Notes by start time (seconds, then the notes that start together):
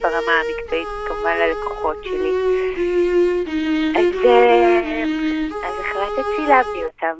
0.00 A#4
0.68 G#4
2.05 F#4
2.76 F4
3.46 D#4
3.94 F4
4.13 F#4
4.48 F4
4.83 D#4
5.50 G#4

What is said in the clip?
ברמה המקצועית וכמובן ללקוחות שלי. אז, אז החלטתי להביא אותם,